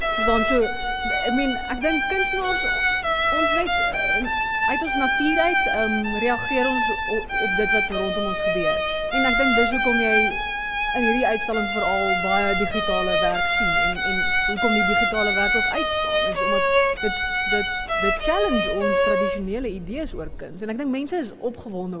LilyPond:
\new Staff \with { instrumentName = "violin" } { \time 4/4 \tempo 4 = 99 e''4 fis''2 g''4 | fis''4 e''4 f''8 g''8 a''4 | g''2 a''2 | g''4 dis''2 f''4 |
g''4 gis''2 f''4~ | f''4 dis''4 f''4 fis''4 | f''4 fis''4 dis''4 cis''4 | fis''4. e''8 dis''4 cis''4 | }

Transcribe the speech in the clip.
Dis dan so ek meen ek dink kunstenaars ons net uh, uit ons natuur uit um, reageer ons op, op dit wat rondom ons gebeur. En ek dink dis hoekom jy in hierdie uitstalling veral baie digitale werk sien en en hoekom die digitale werk ook uitstaan is omdat dit dit dit challenge ons tradisionele idees oor kuns en ek dink mense is opgewonde